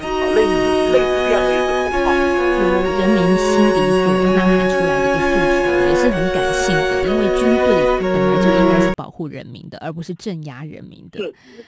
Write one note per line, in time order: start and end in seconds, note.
0.00 0.97 D#4
0.00 1.91 F#4
0.00 1.88 D#5
0.00 0.95 A#5
0.97 1.91 B3
0.97 2.84 G#5
1.91 2.37 C#4
1.91 2.84 F4
1.91 7.54 C#5
2.37 2.84 B3
2.84 3.29 A#3
2.84 5.17 F#4
2.84 4.25 A#5
3.29 3.75 G#3
3.79 4.71 F#3
4.26 6.12 G#5
4.71 5.65 C#4
5.17 6.10 F4
5.65 6.12 B3
6.12 7.05 A#3
6.12 8.43 F#4
6.12 7.05 F#5
7.06 7.99 B3
7.06 7.99 D#5
7.54 8.00 B4
7.99 8.92 F#3
7.99 8.94 A#4
7.99 8.94 C#5
8.43 8.90 E4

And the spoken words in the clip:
啊，类似是类似这样的一个口号，由人民心底所呐喊出来的一个诉求，也是很感性的，因为军队本来就应该是保护人民的，而不是镇压人民的。